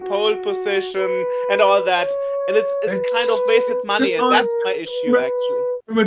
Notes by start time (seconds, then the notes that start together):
0.00 F#4
0.96 B4
1.95 C#5
2.89 B4
3.87 A#4
4.85 B4